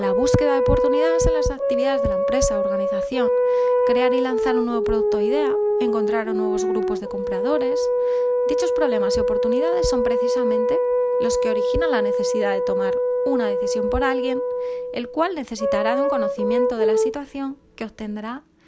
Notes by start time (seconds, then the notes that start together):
0.00 B4
1.57 C#5
3.12 B4
4.29 A4
4.70 G#4
6.24 F#4
7.03 B4
15.58 C#5
16.37 B4
16.77 A4